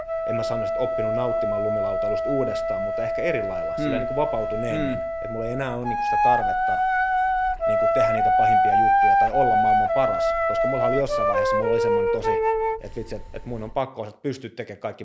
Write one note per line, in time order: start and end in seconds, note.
0.00 5.83 E5
5.83 6.39 G#5
6.39 7.56 F#5
7.59 8.16 E5
8.16 8.71 F#5
8.71 9.29 G5
9.31 9.87 F#5
9.87 11.03 E5
11.08 11.32 D5
11.32 11.62 C5
11.62 12.20 A#4
12.22 12.80 A4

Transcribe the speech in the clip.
en mä sanoisi, että oppinut nauttimaan lumilautailusta uudestaan, mutta ehkä eri lailla, mm. sillä niin kuin vapautuneemmin. Mm. Että mulla ei enää ole niin sitä tarvetta niin kuin tehdä niitä pahimpia juttuja tai olla maailman paras, koska mulla oli jossain vaiheessa, mulla oli semmoinen tosi, että vitsi, että, että mun on pakko osata pystyä tekemään kaikki